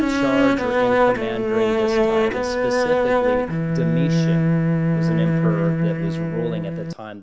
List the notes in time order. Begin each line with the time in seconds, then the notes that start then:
0.00 C#4
0.57 B3
1.16 A3
2.32 B3
3.48 E3